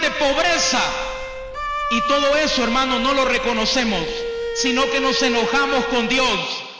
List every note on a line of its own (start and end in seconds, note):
0.01 1.54 C5
1.54 2.29 D5
2.29 3.83 C5
3.83 6.33 A#4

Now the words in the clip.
de pobreza. Y todo eso, hermano, no lo reconocemos sino que nos enojamos con Dios